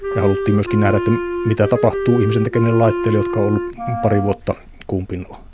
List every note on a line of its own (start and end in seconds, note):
0.00 0.62 G4
0.63 1.57 F4
1.59 1.73 G4
1.73 1.88 G#4
1.89 2.50 G4
2.50 3.74 F4
3.74 4.36 A#3